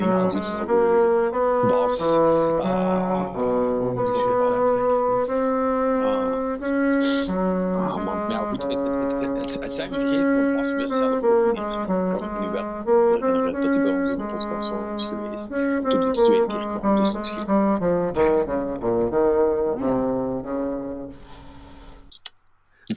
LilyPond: \new Staff \with { instrumentName = "bassoon" } { \time 4/4 \tempo 4 = 91 fis8 gis8 ais4 b4 e4 | fis4 b,4 b2 | c'2 cis'4 fis4 | gis4 cis2 cis'4~ |
cis'8 c'8 ais8 gis8 fis8 gis4 ais8 | c'8 cis'4 gis2 cis'8 | c'8 ais8 gis8 g8 gis8 g8 f8 dis8 | cis8 ais,8 dis4 c4 cis4 | }